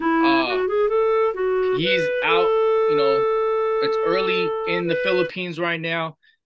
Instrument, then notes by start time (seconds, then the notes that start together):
clarinet
0.00 E4
0.46 F#4
0.68 G#4
0.88 A4
1.33 F#4
1.82 B4
2.27 A4
4.85 B4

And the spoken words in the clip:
Uh, he's out. You know, it's early in the Philippines right now.